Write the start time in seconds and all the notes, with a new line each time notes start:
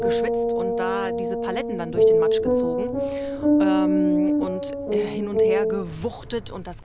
0.00 A#3
1.94 A3
2.44 B3
2.93 C#4
3.42 D4
4.39 C#4
4.87 G#3
5.34 A3